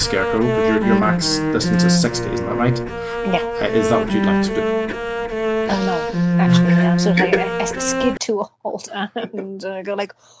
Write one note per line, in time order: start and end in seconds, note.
0.01 0.42 A#3
0.42 0.82 A3
0.82 1.02 G3
1.04 1.19 F3
1.19 1.60 D#3
1.63 2.04 F3
2.06 2.87 A#2
2.88 3.66 A#3
3.66 4.07 A3
4.09 4.47 G3
4.47 4.88 A3
4.92 5.29 A#3
5.29 5.70 A3
5.71 6.12 A#3
6.12 7.33 F3
7.33 7.73 A#3
7.75 8.16 C4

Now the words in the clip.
scarecrow because your, your max distance is 60, isn't that right? Yeah. Uh, is that what you'd like to do? Uh, no. Actually, I'm sort of like I, I skid to a halt and uh, go like,